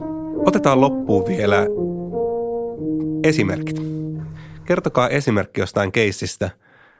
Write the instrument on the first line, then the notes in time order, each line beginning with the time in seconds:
tuba
0.00 D#4
0.38 D4
0.70 C4
1.09 A#3
1.40 G#3
1.76 F3
2.12 A#3
2.77 D#3